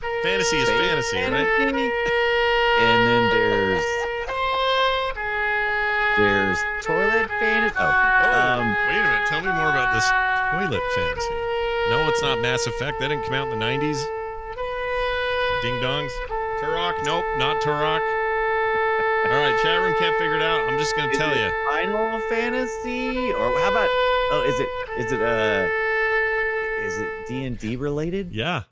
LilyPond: \new Staff \with { instrumentName = "oboe" } { \time 4/4 \tempo 4 = 70 ais'4. a'8 ais'2~ | ais'4 c''4 gis'2 | a'8 gis'8 fis'4 gis'4 fis'4~ | fis'8 b'8 ais'2 a'4~ |
a'4 b'2 a'4~ | a'1~ | a'2. b'4~ | b'4 a'2. | }